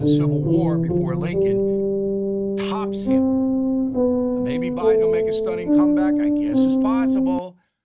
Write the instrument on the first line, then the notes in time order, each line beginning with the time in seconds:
tuba
0.00 D3
0.45 E3
0.89 F3
1.32 G3
3.06 C4
3.94 B3
4.80 A3
5.66 D4
6.52 C4